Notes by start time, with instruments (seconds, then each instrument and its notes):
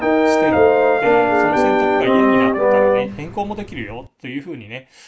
0.00 trombone D#4, tuba D#4, horn A#4, trumpet G5
0.52 tuba A3, horn C5, trumpet F5
1.02 tuba A#3, trombone D4, horn A#4
1.28 horn G#4
1.52 tuba B3, horn G4, trumpet G5
2.04 trombone C4, tuba C4, trumpet D#5
2.53 tuba G3, trombone B3, trumpet D5